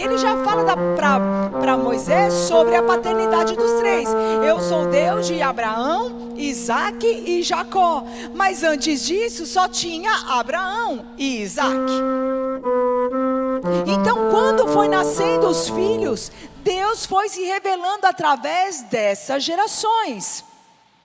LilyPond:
\new Staff \with { instrumentName = "bassoon" } { \time 4/4 \tempo 4 = 119 c'4 e8 f8 g4 c4 | f4 ais4 a4 ais4 | a4 f2 ais4~ | ais1~ |
ais1~ | ais2. c'4~ | c'4 b4 c'4 f8 g8 | a4 d4 e4 a,4 | }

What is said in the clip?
ele já fala para Moisés sobre a paternidade dos três. Eu sou Deus de Abraão, Isaac e Jacó. Mas antes disso, só tinha Abraão e Isaac. Então, quando foi nascendo os filhos, Deus foi se revelando através dessas gerações.